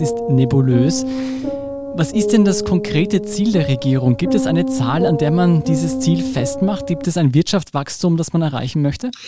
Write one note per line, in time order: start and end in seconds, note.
0.00 0.71 A#3
0.71 1.42 C4
1.43 2.12 C#4
2.12 3.52 G#3
3.52 4.22 C#4
4.24 4.94 C4
4.97 5.64 A#3
5.64 6.34 C4
6.35 7.05 C#4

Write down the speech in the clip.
ist nebulös. Was ist denn das konkrete Ziel der Regierung? Gibt es eine Zahl, an der man dieses Ziel festmacht? Gibt es ein Wirtschaftswachstum, das man erreichen möchte?